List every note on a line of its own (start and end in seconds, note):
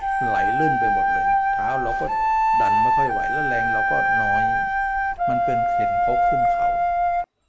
0.00 2.07 G5
2.07 3.08 A5
3.08 5.14 G5
5.17 7.24 F5